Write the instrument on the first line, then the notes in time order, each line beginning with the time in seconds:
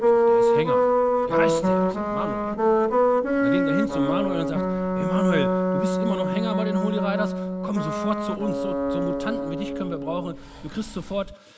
bassoon
0.00 A#3
0.64 B3
1.29 E3
1.61 F#3
1.93 G#3
2.56 A3
2.89 B3
3.23 C#4
3.88 C#3
4.53 F#3
7.73 G#3
8.38 C#3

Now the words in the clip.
Ich sage, der ist Hänger. Wie heißt der? Ich sage, Manuel. Und dann ging er hin zu Manuel und sagt, hey Manuel, du bist immer noch Hänger bei den Holy Riders, komm sofort zu uns, so, so Mutanten wie dich können wir brauchen. Du kriegst sofort